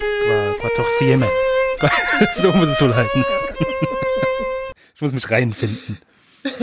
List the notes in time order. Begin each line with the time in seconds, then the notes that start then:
0.00 G#4
0.59 A#4
1.18 C5
1.78 F5
2.35 D#5
2.92 C#5
3.55 C5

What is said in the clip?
qua, Quatorsieme. so muss es wohl heißen. ich muss mich reinfinden.